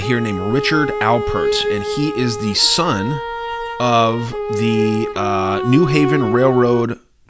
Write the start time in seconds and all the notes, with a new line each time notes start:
0.00 G#4
2.57 A#4
4.31 G#4
5.15 F#4